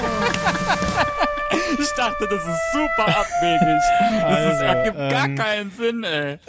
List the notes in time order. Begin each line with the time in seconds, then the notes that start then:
0.01 D5
2.45 E5
3.30 F5
4.10 E5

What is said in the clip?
Ich dachte, das ist super abwegig. Das Also, ist, ergibt gar ähm, keinen Sinn, ey.